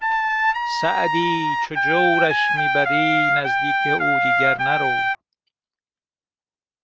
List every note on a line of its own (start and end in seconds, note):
0.00 0.54 A5
0.54 1.68 A#5
1.74 2.29 G5
2.29 2.57 G#5
2.57 2.85 G5
2.85 3.42 F5
3.43 3.99 G5
3.99 4.56 F5
4.58 5.15 G5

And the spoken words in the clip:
سعدی چو جورش می‌بری نزدیک او دیگر نرو.